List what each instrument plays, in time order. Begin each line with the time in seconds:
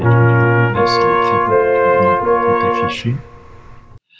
0.00 tuba A#2, trombone C#4, horn F4, trumpet A#4
0.74 tuba A#3, trombone F4, horn A#4, trumpet C#5
1.46 tuba A3, horn C5, trumpet C5
2.19 tuba A#3, horn A#4, trumpet C#5